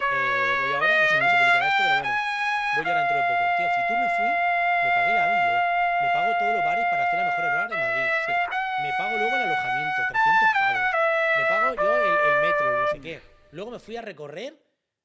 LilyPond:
\new Staff \with { instrumentName = "trumpet" } { \time 4/4 \tempo 4 = 148 cis''2 dis''4 f''4 | g''4 gis''2 f''4~ | f''1~ | f''1~ |
f''2. e''4~ | e''8 f''8 fis''2.~ | fis''4 a''4 g''8 fis''8 e''4~ | e''4 d''2. | }